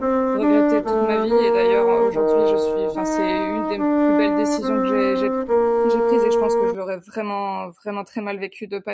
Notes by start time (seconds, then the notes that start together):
0.00 C4
0.40 D4
0.84 A3
1.28 A#3
2.12 D#3
2.93 D#4
3.77 D4
4.61 C4
5.47 A#3